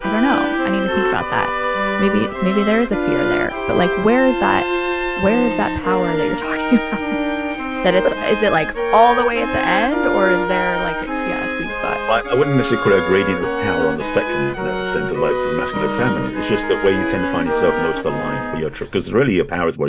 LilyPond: <<
  \new Staff \with { instrumentName = "oboe" } { \time 4/4 \tempo 4 = 103 b'4 c''4 d''2 | e''4 f''4 g''4 a''4~ | a''2 f''4 g''4~ | g''2 gis''4 g''4 |
gis''4 f''4 g''4 gis''4~ | gis''4 f''2 fis''4 | gis''4 fis''4 dis''2 | b'8 ais'8 b'4 ais'4 gis'4 | }
  \new Staff \with { instrumentName = "oboe" } { \time 4/4 g'4. a'8 b'2 | c''4 b'4 c''2~ | c''2 ais'2~ | ais'4 c''2 cis''4 |
c''4 ais'2 gis'4 | c''4 cis''2. | b'4 ais'4 b'4 ais'4 | gis'2 g'4 dis'4 | }
  \new Staff \with { instrumentName = "viola" } { \time 4/4 e'4. fis'8 g'2~ | g'4 f'4 g'4 f'4~ | f'4 dis'4 d'4 dis'4~ | dis'2. ais'4 |
dis'4 f'4 dis'2 | gis'2. cis'4 | dis'8 f'8 fis'2 dis'4~ | dis'4 e'8 cis'8 ais8 b16 cis'16 b4 | }
  \new Staff \with { instrumentName = "bassoon" } { \time 4/4 e'8 d'8 c'4 b4 g4 | c'4 d'4 e'4 f'4~ | f'4 f4 ais4 dis'4 | d'4 c'8 ais8 gis4 ais4 |
c'4 d'4 dis'4 c'4 | gis4 cis'4 b4 ais4 | gis4 fis4 b4 g4 | gis4 cis4 dis4 gis,4 | }
>>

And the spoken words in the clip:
I don't know. I need to think about that. Maybe maybe there is a fear there, but like where is that where is that power that you're talking about? that it's is it like all the way at the end or is there like yeah a sweet spot I, I wouldn't necessarily call it a gradient of power on the spectrum in that sense of like from masculine to feminine it's just that where you tend to find yourself most aligned where you're because really your power is where